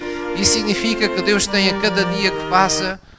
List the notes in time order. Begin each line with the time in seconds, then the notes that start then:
0.00 A#3 D4 F4 A#4
0.70 A3 C4 C5
1.45 G3 G4 A#4 D5
1.83 F3
2.20 D#3 D#5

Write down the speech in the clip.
Isso significa que Deus tem a cada dia que passa,